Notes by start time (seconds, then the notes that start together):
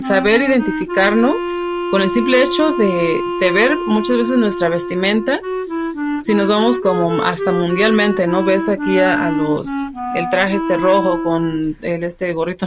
0.00 C4
0.29 C#4
0.56 D#4
0.86 F4
5.40 F#4
5.66 E4
5.93 D4
6.25 E4
6.53 F#4
6.82 G#4
7.06 A4
7.36 G4
7.65 F#4
8.22 E4
8.75 D4
9.61 C#4
9.92 B3
10.47 E4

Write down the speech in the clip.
saber identificarnos con el simple hecho de, de, ver muchas veces nuestra vestimenta. Si nos vamos como hasta mundialmente, ¿no? Ves aquí a los el traje este rojo con el este gorrito